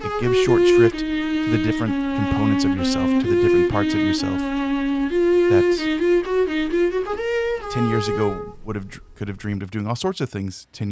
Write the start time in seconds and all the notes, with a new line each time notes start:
0.00 G#4
0.23 F#4
0.46 F4
0.92 D#4
1.86 C#4
2.76 C4
3.24 F4
3.72 D#4
4.18 C#4
5.10 F4
5.78 D#4
5.99 F4
6.25 F#4
6.47 D#4
6.70 F4
6.91 F#4
7.06 G#4
7.17 A#4
7.60 G#4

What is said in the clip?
It gives short shrift to the different components of yourself, to the different parts of yourself. that 10 years ago would have could have dreamed of doing all sorts of things 10